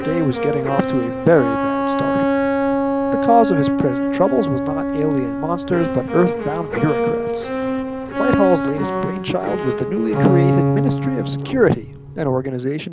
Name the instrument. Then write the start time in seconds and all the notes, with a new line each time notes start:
double bass
0.00 C4
0.32 A#3
0.68 C4
1.34 C#4
5.75 C4
6.07 A#3
6.40 G#3
6.76 A#3
7.43 C4
8.11 C#4
8.77 F#3
9.47 G#3
10.14 C#3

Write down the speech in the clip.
day was getting off to a very bad start. The cause of his present troubles was not alien monsters, but earthbound bureaucrats. Whitehall's latest brainchild was the newly created Ministry of Security, an organization